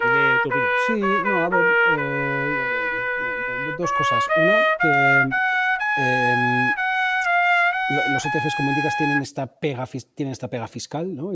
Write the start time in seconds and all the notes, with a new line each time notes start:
0.00 A#4
0.49 B4
1.01 C#5
1.24 B4
1.51 A#4
1.97 B4
3.82 C#5
4.28 D#5
4.79 F5
5.30 F#5
5.79 G#5
6.76 F#5
7.25 F5
7.72 F#5
8.23 G#5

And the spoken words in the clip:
Dime tu opinión. Sí, no, a ver, eh, dos cosas. Una, que Em, los ETFs, como indicas, tienen esta pega, tienen esta pega fiscal, ¿no?